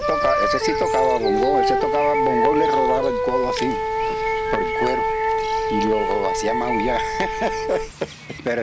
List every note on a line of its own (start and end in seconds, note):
0.00 0.59 D5
0.60 1.19 A4
1.20 1.80 G4
1.80 2.98 A4
2.98 3.56 B4
3.56 7.87 A4